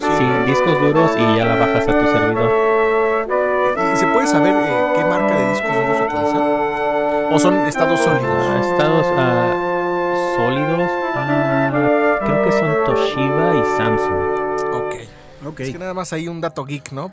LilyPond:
<<
  \new Staff \with { instrumentName = "trumpet" } { \time 4/4 \tempo 4 = 128 d''2 a''4 g''4 | fis''4 e''2 d''4 | e''4 fis''2 e''4~ | e''4 fis''2. |
a''8 g''4 a''2~ a''8~ | a''2~ a''8 g''8 a''4~ | a''4 f''4 e''4. d''8~ | d''1 | }
  \new Staff \with { instrumentName = "saxophone" } { \time 4/4 a'4 b'4 cis''8 d''8 e''4 | d''4 cis''2 b'4 | a'2 b'2 | a'1~ |
a'8 c''2.~ c''8~ | c''2.~ c''8. d''16 | e''4 d''2 cis''4 | a'1 | }
  \new Staff \with { instrumentName = "horn" } { \time 4/4 fis'2 e'4 a'4~ | a'2. fis'4 | e'4 d'2. | cis'4 d'2.~ |
d'8 e'4 f'2~ f'8~ | f'1 | e'4 a'4 ais'4 a'8 g'8 | fis'1 | }
  \new Staff \with { instrumentName = "bassoon" } { \time 4/4 d'8 cis'8 b4 a4 cis'4 | d'4 a2 b4 | cis'4 d'4 b4 g4 | a4 d2~ d8 d'8~ |
d'8 c'8 ais8 a8 g8 f4.~ | f2 f'4. e'8 | d'8 cis'8 d'4 g4 a4 | d1 | }
>>